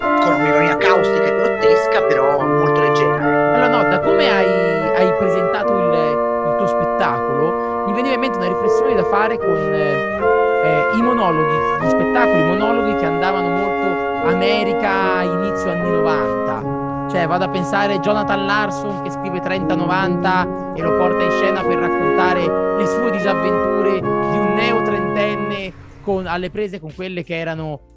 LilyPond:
<<
  \new Staff \with { instrumentName = "trumpet" } { \time 4/4 \tempo 4 = 75 f''4 e''2 d''4 | f''4 e''2 d''4~ | d''2.~ d''8. dis''16~ | dis''8. f''4 cis''4 dis''4 f''16~ |
f''2~ f''8. dis''4~ dis''16~ | dis''8. f''2.~ f''16~ | f''2 dis''4 cis''4 | dis''2 cis''2 | }
  \new Staff \with { instrumentName = "horn" } { \time 4/4 e''8 d''4. cis''4 a'4 | d''2 cis''4 d''4~ | d''4 ais'2.~ | ais'8. c''4 ais'4 gis'4~ gis'16~ |
gis'4.~ gis'16 ais'2 gis'16~ | gis'1~ | gis'2~ gis'8 fis'8 f'4 | ais'4 gis'8 fis'8 f'2 | }
  \new Staff \with { instrumentName = "trombone" } { \time 4/4 f'8 a'8 ais'4 a'8 g'8 f'4 | a'4 ais'4 a'8 g'8 f'4~ | f'2.~ f'8. g'16~ | g'8. f'2 dis'4 cis'16~ |
cis'2.~ cis'8. c'16~ | c'8. cis'2.~ cis'16~ | cis'2 c'4 cis'4~ | cis'4 c'4 gis2 | }
  \new Staff \with { instrumentName = "tuba" } { \time 4/4 d'4 g4 a4 d4 | d'4 g4 a4 ais4~ | ais2~ ais8. a4 g16~ | g8. a4 ais4 c'4 cis'16~ |
cis'4.~ cis'16 ais4 fis4 gis16~ | gis8. cis2.~ cis16~ | cis8 dis8 f8 fis8 gis4 ais8 gis8 | fis4 gis4 cis2 | }
>>